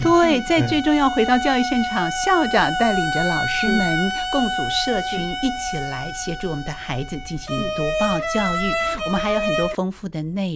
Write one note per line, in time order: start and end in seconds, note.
0.00 7.47 F#5
7.47 8.22 D#5
8.22 8.97 E5
8.98 9.73 D#5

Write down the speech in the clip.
对，在最终要回到教育现场，校长带领着老师们共组社群，一起来协助我们的孩子进行读报教育。我们还有很多丰富的内容。